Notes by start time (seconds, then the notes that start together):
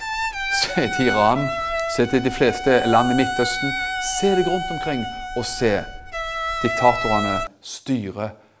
0.00 A5
0.32 G5
0.67 F#5
1.35 E5
2.02 F#5
6.11 E5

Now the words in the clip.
se til Iran, se til de fleste land i Midtøsten. Se deg rundt omkring og se diktatorene styre